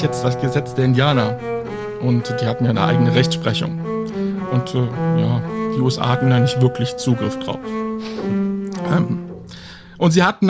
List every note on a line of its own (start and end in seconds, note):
0.00 1.09 B2
1.11 1.38 B3
1.39 1.66 A#3
1.68 2.21 G#3
2.21 2.74 B3
2.74 3.83 E3
3.83 4.11 A3
4.11 4.38 G3
4.39 4.93 F#3
4.94 5.48 E3
5.48 6.02 A3
6.02 7.11 B3
7.12 7.63 C4
7.63 8.17 A3
8.20 8.75 G3
8.75 9.29 F3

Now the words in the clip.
jetzt das Gesetz der Indianer. Und die hatten ja eine eigene Rechtsprechung. Und äh, ja, die USA hatten da nicht wirklich Zugriff drauf. ähm, und sie hatten